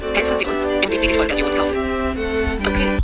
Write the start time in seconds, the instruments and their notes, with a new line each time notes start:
0.00 viola A3, cello C4, violin F#4 D5
0.43 cello B3, viola D4, violin G4 E5
0.65 violin D5
0.87 cello A3, viola E4, violin A4 C5
1.29 cello B3, viola D4, violin G4 D5
1.73 cello C4, viola C4, violin E5
2.15 cello A3, violin A4 F#5
2.58 cello G3, viola D4, violin B4 G5